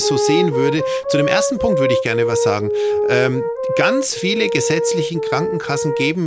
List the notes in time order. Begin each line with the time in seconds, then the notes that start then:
0.00 G#4
0.50 A#4
0.77 C5
1.03 C#5
1.54 C5
2.06 A#4
2.57 G#4
3.32 A#4
3.55 C5
4.12 A#4
5.13 A4
5.63 A#4